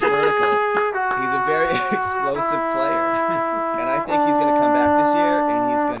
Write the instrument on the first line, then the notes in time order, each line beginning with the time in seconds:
trombone
0.00 G#4
0.93 F#4
2.34 E4
4.08 D4